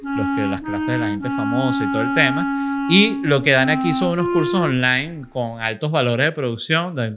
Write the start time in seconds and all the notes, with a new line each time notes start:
0.00 C#4
0.61 D#4
1.18 C#4
3.57 C4
4.14 F4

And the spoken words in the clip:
los que las clases de la gente famosa y todo el tema. Y lo que dan aquí son unos cursos online con altos valores de producción, dan